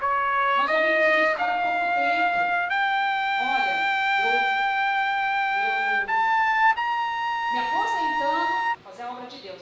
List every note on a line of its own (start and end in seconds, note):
0.00 0.67 C#5
0.67 1.35 D#5
1.38 2.70 F5
2.70 6.07 G5
6.07 6.75 A5
6.76 8.75 A#5